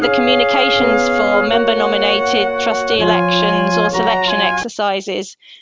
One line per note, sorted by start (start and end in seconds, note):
0.00 0.75 C#4
0.00 1.48 G#4
0.00 4.63 C#5
0.00 1.49 F5
0.79 1.48 B3
1.48 2.96 A#3
1.48 2.99 F#4
1.48 2.97 F#5
2.98 3.90 F3
2.98 3.92 F4
2.98 3.91 G#5
3.92 4.63 F#3
3.92 4.25 F#4
3.92 4.29 A#5
4.25 4.62 F4
4.25 4.63 G#5